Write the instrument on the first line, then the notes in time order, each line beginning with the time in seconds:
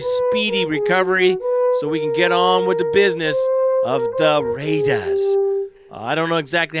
horn
0.00 B4
0.47 A#4
0.73 G#4
0.94 F#4
1.40 B4
1.84 A#4
3.23 C5
3.90 A#4
4.12 C5
4.36 A#4
4.63 G#4
5.02 G4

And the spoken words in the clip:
speedy recovery so we can get on with the business of the Raiders. Uh, I don't know exactly